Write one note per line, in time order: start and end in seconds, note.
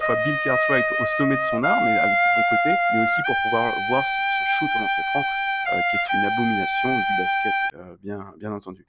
0.00 1.62 D#5
1.62 3.24 F5
3.24 5.65 G5
5.65 6.06 F5
6.07 7.70 G5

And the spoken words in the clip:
fois Bill Cartwright au sommet de son art, mais avec du bon côté, mais aussi pour pouvoir voir son shoot au lancer franc qui est une abomination du basket, euh, bien, bien entendu.